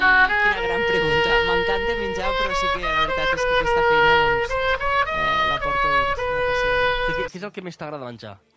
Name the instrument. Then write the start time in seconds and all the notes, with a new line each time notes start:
oboe
0.00 F#4
0.28 G#4
0.55 A#4
2.22 C5
2.49 C#5
2.82 D#5
3.08 C5
3.36 B4
3.63 A#4
4.49 C5
4.79 C#5
5.05 D#5
5.60 C#5
6.17 B4